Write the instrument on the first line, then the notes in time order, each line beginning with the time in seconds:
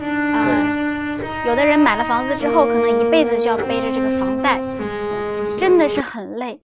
double bass
0.00 D4
1.21 D#4
2.41 A#3
3.61 C4
4.79 G#3